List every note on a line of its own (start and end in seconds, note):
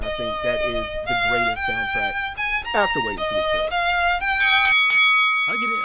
0.02 1.06 D#5
1.06 1.55 F5
1.55 2.34 G5
2.37 2.63 G#5
2.64 3.17 A#5
3.17 3.70 D#5
3.70 4.20 F5
4.20 4.72 G5